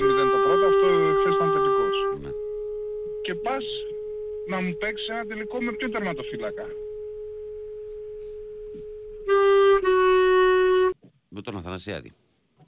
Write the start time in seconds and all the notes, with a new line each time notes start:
0.00 G4
2.18 G#4
9.25 G4
9.82 F#4